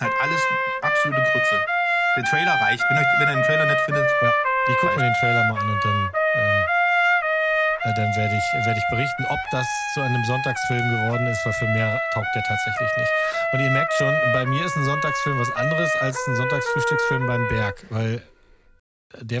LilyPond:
\new Staff \with { instrumentName = "trumpet" } { \time 4/4 \tempo 4 = 108 c''4. d''8 dis''4 f''4 | g''4 f''4 dis''4 d''4 | c''4 f''4 cis''4 dis''4 | f''4 dis''4 f''2~ |
f''8 fis''8 gis''2 fis''4 | e''2 fis''4 dis''4 | e''4 dis''4 cis''2 | dis''4 b'4 ais'4 b'4 | }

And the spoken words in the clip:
halt alles absolute Grütze. Der Trailer reicht. Wenn, euch, wenn ihr den Trailer nett findet. Ja, ich guck reicht. mir den Trailer mal an und dann, ähm, äh, dann werde ich, werde ich berichten, ob das zu einem Sonntagsfilm geworden ist, weil für mehr taugt der tatsächlich nicht. Und ihr merkt schon, bei mir ist ein Sonntagsfilm was anderes als ein Sonntagsfrühstücksfilm beim Berg, weil der